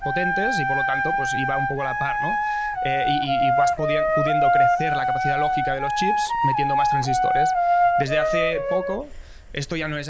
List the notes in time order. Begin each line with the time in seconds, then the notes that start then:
0.00 G5
1.75 G#5
2.74 F#5
3.25 F5
3.76 D#5
4.27 F5
4.76 F#5
5.77 G#5
6.28 A#5
6.53 G#5
7.05 F#5
7.54 F5
8.06 D#5
8.51 C#5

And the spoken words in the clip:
potentes y por lo tanto pues iba un poco a la par, ¿no? Eh, y, vas pudiendo crecer la capacidad lógica de los chips metiendo más transistores. Desde hace poco esto ya no es